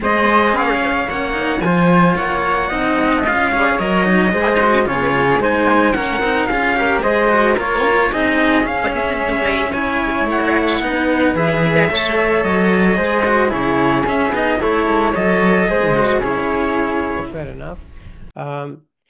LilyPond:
<<
  \new Staff \with { instrumentName = "trumpet" } { \time 4/4 \tempo 4 = 111 dis''4 f''4 fis''4 gis''4 | fis''2 f''4 dis''4~ | dis''4 cis''4 gis''4 fis''4 | f''4 dis''4 cis''4 dis''4 |
f''8 e''4. gis''4 fis''4~ | fis''4 e''2 dis''4~ | dis''4 cis''4 e''8 dis''8 cis''4 | dis''2 cis''2 | }
  \new Staff \with { instrumentName = "flute" } { \time 4/4 c''4 cis''2 c''4 | cis''4 dis''4. cis''4. | c''4 gis'4 c''4 ais'4 | gis'8 ais'8 c''4 ais'4 gis'4~ |
gis'2 cis''2 | b'2 cis''2 | c''4 gis'2 a'4 | cis''4 c''4 gis'2 | }
  \new Staff \with { instrumentName = "cello" } { \time 4/4 gis'2 cis'8 dis'8 f'4~ | f'4 dis'4 f'8 gis'8 ais'8 dis'8 | gis'8 fis'8 f'4 dis'4 cis'8 dis'8 | f'8 g'8 gis'8 fis'8 f'4 dis'4 |
cis'2 e'2 | dis'4 gis'4 a'2 | gis'8 fis'8 e'4 cis'8 dis'8 e'4 | a'4 gis'8 fis'8 e'2 | }
  \new Staff \with { instrumentName = "cello" } { \time 4/4 gis4 cis'4 ais4 f4 | ais4 c'4 cis'4 fis4 | gis4 cis4 gis4 ais8 c'8 | cis'4 gis4 ais4 c'4 |
cis'2. a4 | b4 e4 a4 fis4 | gis4 cis4 cis'8 b8 a8 gis8 | fis4 gis4 cis'2 | }
>>